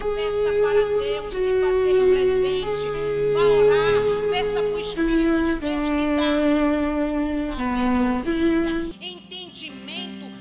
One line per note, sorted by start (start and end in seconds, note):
0.00 1.31 G#4
1.32 2.62 F#4
2.62 4.93 G#4
4.96 5.60 E4
5.60 7.57 D4
7.57 8.23 B3
8.25 8.91 E4